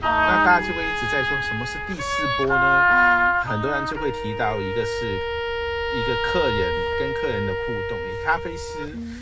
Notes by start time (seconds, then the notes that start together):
0.01 D#4
0.48 G#4
1.98 C#5
2.47 F4
3.45 D#4
3.95 A#4